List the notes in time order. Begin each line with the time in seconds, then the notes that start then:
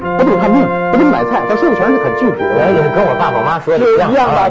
0.00 F3 F4 C5 F5
1.17 A#3 A#4 D5
1.79 A3
2.35 G3 E4 G5